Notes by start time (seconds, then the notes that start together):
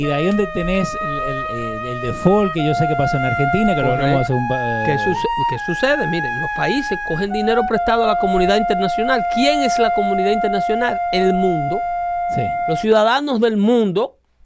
0.01 D#5
2.57 F5
4.30 G#5
5.14 A#5
5.54 G#5
7.28 F#5
7.71 F5